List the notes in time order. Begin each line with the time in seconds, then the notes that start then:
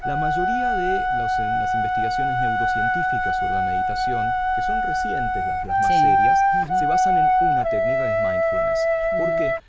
0.00 F#5
5.66 G5
6.67 F#5
7.63 E5